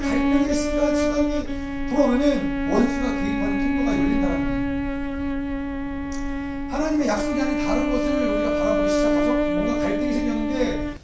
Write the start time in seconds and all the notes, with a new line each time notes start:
0.00 C#4
0.49 D4
1.46 C#4
7.14 D4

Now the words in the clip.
갈등의 순간, 순간이 돌아오면은 원수가 개입하는 통로가 열린다는 거예요. 하나님의 약속이 아닌 다른 것을 우리가 바라보기 시작하죠. 뭔가 갈등이 생겼는데